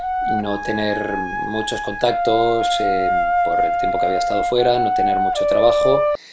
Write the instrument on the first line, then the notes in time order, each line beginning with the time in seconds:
flute
0.00 F#5
0.42 G#5
2.06 F5
4.53 F#5
5.35 D5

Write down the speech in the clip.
no tener muchos contactos eh, por el tiempo que había estado fuera, no tener mucho trabajo.